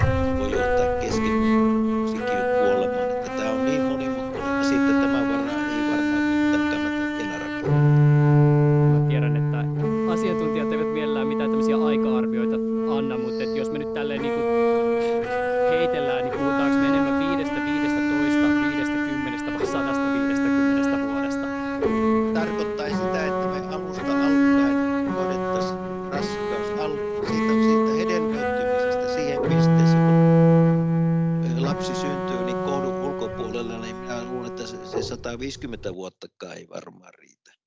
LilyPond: \new Staff \with { instrumentName = "double bass" } { \time 4/4 \tempo 4 = 55 c'8 b8 a4 b4 c'4 | cis'4 d'2 d4~ | d4 a2.~ | a4 ais4 b4 cis'4 |
d'2 cis'2 | a8 gis8 fis4 cis'4 fis4 | gis4 a4 b4 e4~ | e4 fis2. | }